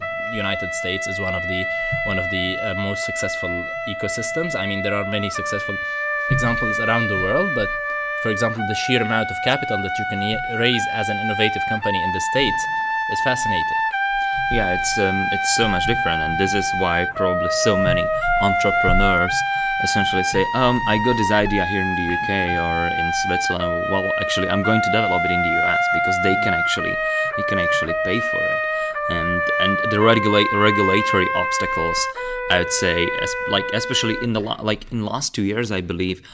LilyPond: \new Staff \with { instrumentName = "trumpet" } { \time 4/4 \tempo 4 = 56 e''1~ | e''4 d''2. | fis''2 g''4 a''4~ | a''4 g''2. |
dis''4 f''4 g''4 ais''4 | gis''4 g''4 dis''4 f''4~ | f''4 dis''8 d''8 dis''4 d''4 | c''2 b'2 | }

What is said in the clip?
United States is one of the one of the uh, most successful ecosystems. I mean, there are many successful examples around the world, but for example, the sheer amount of capital that you can raise as an innovative company in the states is fascinating. Yeah it's um, it's so much different and this is why probably so many entrepreneurs essentially say um i got this idea here in the uk or in switzerland. Well actually i'm going to develop it in the us because they can actually they can actually pay for it. And and the regula- regulatory obstacles I would say, as, like especially in the like in last two years, I believe